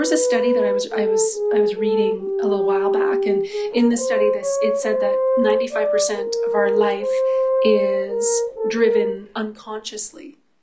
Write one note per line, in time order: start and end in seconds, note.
0.00 0.88 B4
0.89 1.32 A4
1.32 1.75 G#4
1.75 2.18 A4
2.18 3.50 G4
3.50 3.71 G#4
3.73 3.95 A#4
3.97 4.39 C5
4.39 4.82 C#5
4.82 5.69 C5
5.70 6.14 D5
6.15 6.99 A#4
6.99 8.08 C5
8.08 8.52 A#4
8.56 8.77 A4
8.77 9.20 A#4